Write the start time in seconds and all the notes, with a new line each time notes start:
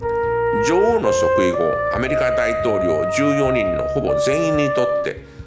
0.00 A#4
1.02 C5
1.53 D5
2.05 D#5
4.06 D5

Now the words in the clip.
女王の即位後アメリカ大統領14人のほぼ全員にとって